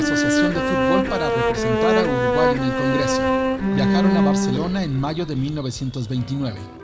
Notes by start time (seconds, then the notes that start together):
0.00 D4
0.54 C4
1.07 A#3
1.55 A3
2.05 B3
2.57 C4
3.60 G3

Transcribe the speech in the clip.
Asociación de Fútbol para representar a Uruguay en el Congreso. Viajaron a Barcelona en mayo de 1929.